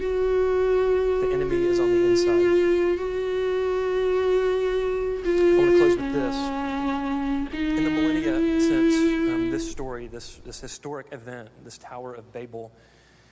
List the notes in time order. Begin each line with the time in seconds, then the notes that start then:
0.00 F#4
1.49 F4
2.97 F#4
5.24 F4
5.97 C#4
7.53 D#4
8.22 E4